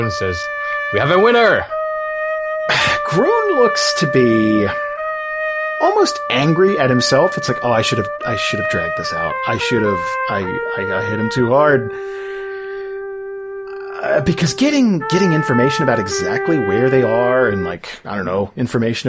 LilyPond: \new Staff \with { instrumentName = "trumpet" } { \time 4/4 \tempo 4 = 108 d''2. dis''4~ | dis''4 d''2.~ | d''4 dis''4.~ dis''16 d''4~ d''16~ | d''2~ d''8. dis''4~ dis''16~ |
dis''16 d''8 c''8 ais'8 c''4 ais'4~ ais'16~ | ais'8. g'2.~ g'16~ | g'2. a'4~ | a'4 g'2. | }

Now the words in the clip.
and says, We have a winner! Grun looks to be almost angry at himself. It's like, oh, I should have, I should have dragged this out. I should have, I, I, I hit him too hard. Uh, because getting, getting information about exactly where they are and like, I don't know, information